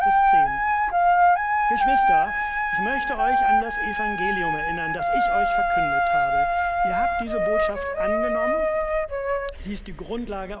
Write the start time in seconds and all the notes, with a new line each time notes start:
0.00 G5
0.45 G#5
0.91 F5
1.35 G#5
1.80 G5
2.24 G#5
3.17 G5
3.63 G#5
4.97 F5
7.26 D#5
7.74 C#5
7.94 D#5
9.08 C#5